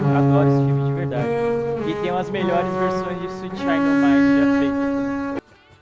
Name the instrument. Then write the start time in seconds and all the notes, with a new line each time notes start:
double bass
0.00 C#3
1.19 A#3
1.79 G#3
2.39 F#3
3.56 C#4